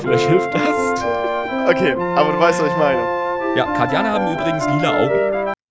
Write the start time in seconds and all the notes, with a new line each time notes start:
0.00 A3 C4 F4 F5
0.50 D4 F4 A4
0.76 C4
1.00 A#3 D5 G5
1.47 C4 E4 C5
1.95 F3 F4 A5
2.92 F4
3.39 E4 G4
3.64 D4 F4 F5
3.86 C4 E4
4.11 B3 D4 G5
4.34 C#4 E4 E5
4.59 D4 F4 F5
4.84 A4 D5
5.06 G3 A#4 E5
5.32 E4 F5
5.45 G5